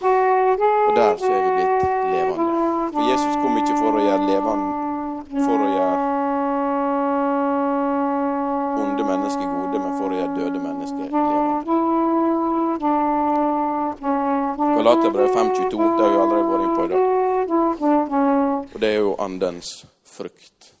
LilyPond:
\new Staff \with { instrumentName = "saxophone" } { \time 4/4 \tempo 4 = 103 fis'4 gis'4 fis'2 | e'4 d'2.~ | d'4 cis'2.~ | cis'1~ |
cis'2. d'4 | e'2 d'2 | cis'4 d'8 e'8 fis'4 e'4~ | e'4 fis'4 e'8 d'8 cis'4 | }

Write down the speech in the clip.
Og der så er vi blitt levende. For Jesus kom ikke for å gjøre levende for å gjøre onde mennesker gode, men for å gjøre døde mennesker levende. Galaterbrevet 5.22, det har vi allerede vært inne på i dag. Og det er jo andens frukt.